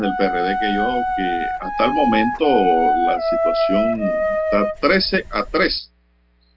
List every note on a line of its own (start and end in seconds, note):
0.00 1.58 F#5
1.59 2.38 G#5
2.40 3.17 F#5
3.17 3.95 E5
3.97 4.75 D#5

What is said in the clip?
del PRD que yo, que hasta el momento la situación está 13 a 3